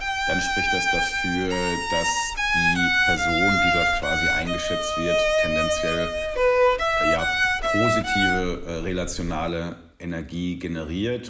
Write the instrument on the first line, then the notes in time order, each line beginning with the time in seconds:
violin
0.00 G5
1.50 A#5
2.37 G#5
2.75 F#5
3.17 F5
4.02 F#5
4.46 D#5
6.36 B4
6.78 E5
7.18 F#5
7.62 E5
8.03 F#5